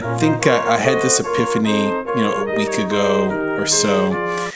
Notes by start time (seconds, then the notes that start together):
0.00 A#2 C#4 F4 A#4
0.20 D#4 C5
0.38 A#3 F4 A#4 C#5
0.82 A3 F#4 C5 D#5
1.22 A#3 F4 A#4 C#5
1.64 C4 D#4 A4 C5
2.04 A#3 F4 A#4 C#5
2.26 G#3
2.46 G3 D#4 D#5
2.67 C#5
2.87 G#3 G#4 C5
3.28 D#3 G4 A#4
3.71 G#3 G#4 C5
4.10 F3 F4 D5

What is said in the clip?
think I, I had this epiphany, you know, a week ago or so.